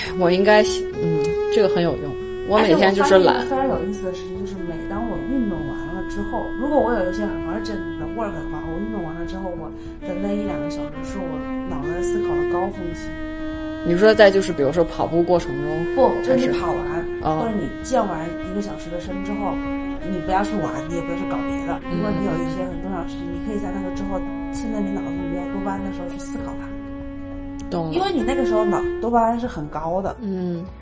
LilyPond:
\new Staff \with { instrumentName = "viola" } { \time 4/4 \tempo 4 = 66 fis'4 gis'4 fis'2~ | fis'4 e'2.~ | e'2. d'4 | c'4 f'4 dis'2~ |
dis'4 f'2 dis'4~ | dis'4 cis'4 dis'4 cis'4 | c'4 cis'2.~ | cis'2. f'4 | }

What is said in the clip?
我应该嗯，这个很有用。我每天就是懒非常有意思的事情，就是每当我运动完了之后，如果我有一些很 urgent 的 work 的话，我运动完了之后，我 的那一两个小时是我脑袋思考的高峰期。你说在就是比如说跑步过程中，不，就是你跑完，哦或者你健完一个小时的身之后，你不要去玩，你也不要去搞别的。如果你有一些很重要的事情，你可以在那个之后，趁着你脑子里面有多巴胺的时候去思考它，懂，因为你那个时候脑多巴胺是很高的，嗯